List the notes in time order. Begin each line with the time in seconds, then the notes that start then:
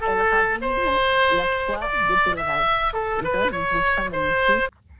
0.00 A4
0.61 C5
1.80 D5
2.36 E5
2.93 A4
3.24 B4
3.51 C#5
4.12 C5